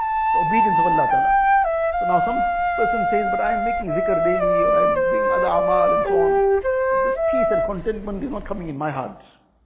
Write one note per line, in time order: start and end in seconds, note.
0.00 1.09 A5
1.09 1.64 G5
1.64 1.91 E5
1.91 3.84 F5
3.86 4.40 E5
4.40 4.95 D5
4.95 5.50 C5
5.51 6.05 D5
6.05 6.60 G4
6.63 7.15 C5
7.15 7.70 E5